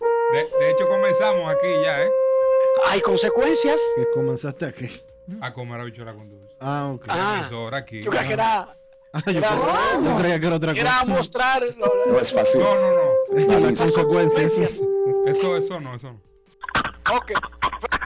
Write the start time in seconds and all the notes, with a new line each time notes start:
0.01 A#4
0.51 C5
1.45 C#5
1.96 C5
2.98 A#4
4.42 C5
11.80 B4
12.31 C5
13.28 G4
13.76 A4
14.76 G4